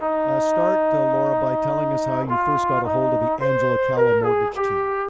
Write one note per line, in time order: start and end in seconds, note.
0.00 2.26 D#4
2.29 2.85 F4
2.85 3.40 D#4
3.40 3.96 C5
3.96 4.23 A#4
4.23 4.52 G#4
4.55 5.09 G4